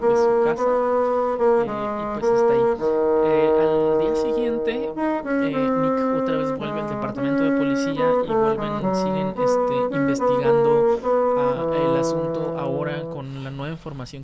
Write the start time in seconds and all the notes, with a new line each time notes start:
0.00 A#3
0.56 B3
1.38 A#3
1.66 G#3
2.20 A#3
2.78 D#3
4.95 D#4
5.23 C#4
5.51 C4
6.59 G#3
7.13 C#4
7.95 B3
8.27 A3
8.56 G#3
8.81 F#3
9.35 B3
9.89 C#4
10.18 B3
10.42 A#3
11.02 B3
11.54 E3